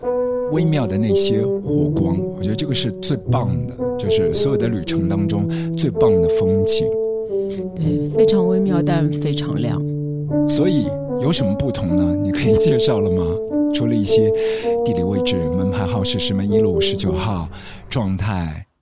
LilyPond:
\new Staff \with { instrumentName = "tuba" } { \time 4/4 \tempo 4 = 111 b4 fis4 g4 d8 e8 | fis2 b,4 b8 a8 | gis8 fis8 e2 a4~ | a4. g8 fis8 d8 a4 |
d2. d'4 | cis'8 b8 cis'4 d'4 a4~ | a4 d'4 a4 ais4 | b2~ b8 a8 g8 fis8 | }